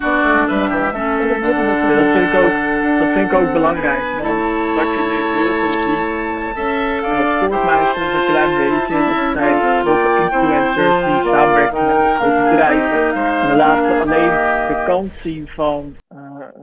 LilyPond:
<<
  \new Staff \with { instrumentName = "flute" } { \time 4/4 \tempo 4 = 128 d''4 e''2 fis''4~ | fis''1 | gis''4 a''2.~ | a''2. f''4 |
g''4 a''2. | f''4 g''2 a''8 g''8 | f''4 g''4 f''4 dis''4 | f''2 dis''2 | }
  \new Staff \with { instrumentName = "oboe" } { \time 4/4 fis'4 b'8 g'8 a'2~ | a'1 | b'4 cis''2.~ | cis''2 e''4 d''4 |
c''2. e''4 | a'4 d''4 c''2 | d''4 ais'4. gis'8 g'4 | c''4 ais'8 gis'8 g'2 | }
  \new Staff \with { instrumentName = "clarinet" } { \time 4/4 d'2 cis'4 d'4~ | d'1~ | d'4 e'2.~ | e'2 a'2 |
g'4 f'2 e'4 | f'2 e'4 f'4~ | f'4 dis'4 d'4 dis'4~ | dis'4 d'4 ais2 | }
  \new Staff \with { instrumentName = "bassoon" } { \time 4/4 b8 a8 g8 e8 a4 d4~ | d2 d'4 c'4 | b4 a2.~ | a2 cis'4 d'4 |
e'4 f'4. e'8 d'8 cis'8 | d'8 c'8 ais4 c'4 f4 | ais4 dis4 ais4 c'8 ais8 | gis4 ais4 dis2 | }
>>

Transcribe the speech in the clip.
Want uh, we hebben meer van dit soort ja, dat vind ik ook Dat vind ik ook belangrijk, want wat je nu heel veel ziet, um, en dat stoort mij soms een klein beetje, dat zijn heel veel influencers die samenwerking hebben met grote bedrijven. En dan laten ze alleen de kant zien van uh,